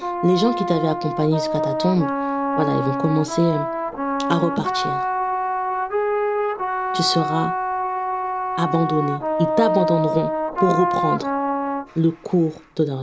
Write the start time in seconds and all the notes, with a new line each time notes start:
0.00 F4
1.30 D#4
1.96 C#4
3.27 E4
3.96 C#4
4.64 F#4
5.90 G#4
6.58 F#4
9.20 D#4
10.55 F4
11.20 C#4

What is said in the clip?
Les gens qui t'avaient accompagné jusqu'à ta tombe, voilà, ils vont commencer à repartir. Tu seras abandonné. Ils t'abandonneront pour reprendre le cours de leur